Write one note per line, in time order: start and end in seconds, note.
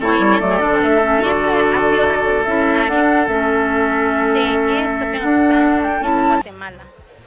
0.00 0.19 A3
0.00 0.40 E4
0.00 6.40 A4
0.00 0.39 C#5
0.19 0.39 G3
0.39 0.61 F#3
0.39 0.59 A3
0.39 0.80 D5
0.59 0.82 D3
0.59 1.00 D4
0.82 1.22 A3
0.82 1.23 E5
1.02 1.21 C#4
1.21 2.46 D3
1.21 2.43 F#4
1.21 2.44 D5
2.44 2.86 C#4
2.44 2.86 E4
2.44 2.85 E5
2.86 3.27 D4
2.86 3.27 F#5
3.27 5.21 A3
3.27 5.21 C#4
3.27 5.19 E5
5.19 6.02 D4
5.19 6.01 D4
5.19 5.81 F#5
5.82 6.03 G5
6.01 6.41 C#4
6.01 6.41 E4
6.01 6.41 A5